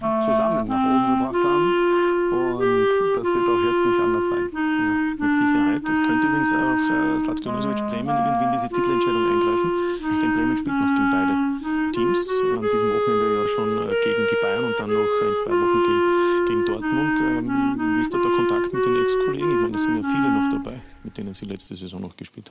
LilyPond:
\new Staff \with { instrumentName = "clarinet" } { \time 4/4 \tempo 4 = 93 a4 c'4 f'2 | g'4 f'2 dis'4 | d'4 dis'2~ dis'8 gis8~ | gis8 ais4 f'2 dis'8~ |
dis'8 cis'4. dis'8 f'8 fis'8 gis'8~ | gis'4. ais'4. gis'4 | f'2 dis'4 cis'8 dis'8 | f'4 fis'4 f'8 dis'8 cis'4 | }